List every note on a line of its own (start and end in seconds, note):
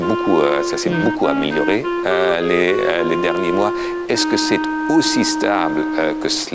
0.00 0.87 F4
0.89 1.18 D#4
1.19 1.48 C#4
1.48 1.77 D#4
1.80 2.06 F4
2.06 2.35 G4
2.37 2.64 G#4
2.64 2.94 F#4
2.94 4.09 F4
4.09 6.45 D#4